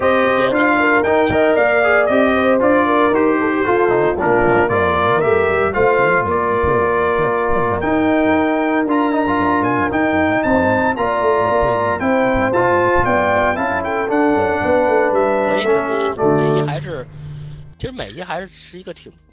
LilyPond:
<<
  \new Staff \with { instrumentName = "trumpet" } { \time 4/4 \tempo 4 = 115 dis''4 f''4 g''4 f''4 | dis''4 d''4 c''2 | ais'4 d''4 e''4 f''4 | d''2. g''4~ |
g''4 ais''4. gis''8 g''4 | a''4 ais''2 g''4 | a''4 g''4 a''8 g''8 fis''4~ | fis''4 e''2 d''4 | }
  \new Staff \with { instrumentName = "horn" } { \time 4/4 c''4. ais'4 dis''8 d''4~ | d''8 c''4 ais'4 a'16 g'16 a'4 | f'4 ais'2 c''4 | ais'1~ |
ais'1 | c''4 d''2 c''4~ | c''4 d''4 f''8 a'4. | b'2 a'8 g'8 fis'4 | }
  \new Staff \with { instrumentName = "trombone" } { \time 4/4 g'4 f'4 dis'8 ais'4 gis'8 | g'4 f'4 g'4 f'8 dis'8 | d'4 f'4 g'4 f'4~ | f'2. dis'4~ |
dis'4 f'8 dis'16 f'4~ f'16 dis'4~ | dis'4 f'2 e'4 | f'2 e'4 d'4~ | d'2 cis'4 a4 | }
  \new Staff \with { instrumentName = "tuba" } { \time 4/4 c'4 d'4 dis'4 ais4 | c'4 d'4 dis'4 f'4 | ais2 a8 g8 a4 | ais2. dis'4~ |
dis'4 d'2 dis'4 | c'4 ais8 a8 ais4 c'4 | f'4 b4 cis'4 d'8 cis'8 | b8 a8 g4 a4 d4 | }
>>